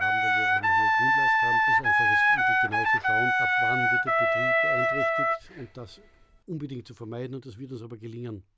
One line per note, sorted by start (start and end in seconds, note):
0.00 0.60 F#5
0.62 1.82 A5
1.83 2.37 G#5
2.37 2.67 F#5
2.71 2.84 G#5
2.84 2.99 A5
3.03 4.06 F#5
4.06 5.41 E5